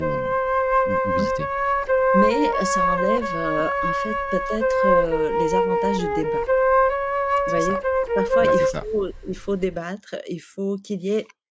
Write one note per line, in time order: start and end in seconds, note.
0.00 1.38 C5
1.38 1.85 C#5
1.88 2.30 C5
2.30 2.52 A#4
2.52 2.96 C#5
2.96 3.19 C5
3.20 4.59 C#5
4.60 5.06 C5
5.10 5.98 A#4
5.98 6.21 G#4
6.22 6.45 A#4
6.47 6.89 C5
6.89 7.81 C#5
7.82 8.05 C5
8.07 8.29 A#4
8.29 8.75 C5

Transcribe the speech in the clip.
ou, ou, visiter. Mais euh, ça enlève euh, en fait peut-être euh, les avantages du débat. Vous voyez, parfois bah, il faut il faut débattre, il faut qu'il y ait